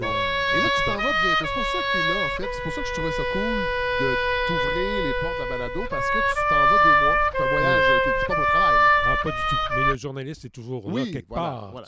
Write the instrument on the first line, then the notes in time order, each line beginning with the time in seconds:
oboe
0.02 C#5
0.98 D#5
1.43 C#5
2.42 B4
5.90 C#5
6.35 D5
7.33 C5
8.29 D5
9.25 D#5
9.70 D5